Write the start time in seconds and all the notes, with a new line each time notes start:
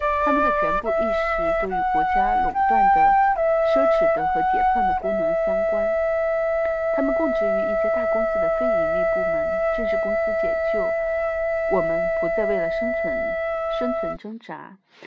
0.00 D5
0.84 E5
1.69 F#5
2.53 G5
3.36 E5
4.17 F#5
5.01 E5